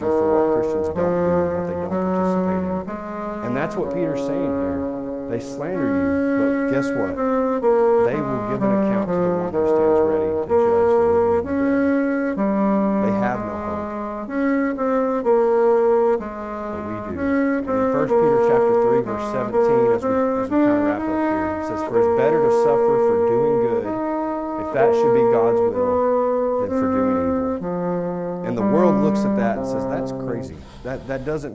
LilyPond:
\new Staff \with { instrumentName = "bassoon" } { \time 4/4 \tempo 4 = 63 dis4 f4 fis4 gis4 | cis2 cis'4. c'8 | ais8 gis8 g8 f8 dis4 ais4 | cis'4 g4 gis4 cis'8 c'8 |
ais4 gis4 cis'8 c'8 ais4 | gis8 ais8 c'8 d'8 dis'4 ais4~ | ais4 dis'4 ais4 b4 | c'4 f4 g4 c4 | }